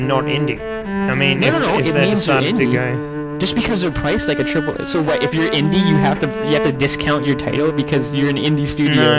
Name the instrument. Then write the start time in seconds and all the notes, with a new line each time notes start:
cello
0.00 D3
0.58 A3
0.85 G3
1.14 F#3
1.38 D3
1.69 A3
2.27 D3
3.91 D4
4.76 C#4
5.04 B3
5.33 A3
5.59 G3
6.18 A3
6.73 D3